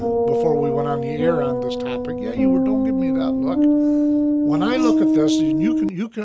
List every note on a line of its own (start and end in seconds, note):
0.00 1.18 A#3
1.18 2.35 B3
2.36 3.53 C4
3.53 4.71 D4
4.71 5.89 D#4